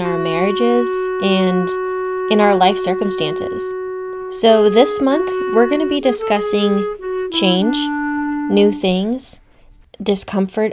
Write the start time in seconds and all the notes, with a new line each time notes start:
0.00 F#4
4.44 G#4
5.06 F#4
6.00 G#4
6.18 A4
6.33 G#4
6.98 F#4
7.29 E4
7.57 D4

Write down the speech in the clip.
our marriages, and in our life circumstances. So, this month, we're going to be discussing change, new things, discomfort